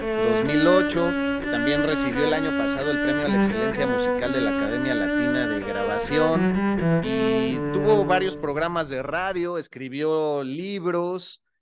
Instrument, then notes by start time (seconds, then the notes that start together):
cello
0.00 A3
0.46 D4
0.95 C#4
1.43 D4
1.89 C#4
2.14 B3
2.34 C#4
2.81 D4
3.26 G3
3.51 A3
3.75 B3
4.24 C#4
4.69 D4
5.61 A#3
6.09 B3
6.34 F#3
6.54 G3
6.80 E3
7.03 A3
7.50 D3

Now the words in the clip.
2008. También recibió el año pasado el premio a la excelencia musical de la Academia Latina de Grabación y tuvo varios programas de radio, escribió libros,